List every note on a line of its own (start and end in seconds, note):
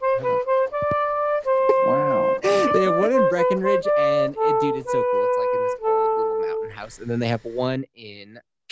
0.00 0.20 C5
0.20 0.45 B4
0.45 0.69 C5
0.70 1.43 D5
1.44 2.40 C5
2.41 3.10 D5
3.10 3.34 C5
3.35 3.59 B4
3.62 3.82 C5
3.82 4.30 D5
4.34 4.83 A4
4.85 5.78 B4
5.78 6.75 A4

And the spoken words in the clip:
Hold on. Wow. they have one in Breckenridge, and it, dude, it's so cool. It's like in this old little mountain house, and then they have one in